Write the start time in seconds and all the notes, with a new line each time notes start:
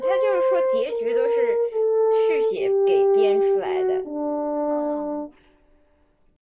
0.00 C5
0.88 A#4
1.72 A4
2.55 G4
3.62 F#4
4.04 D4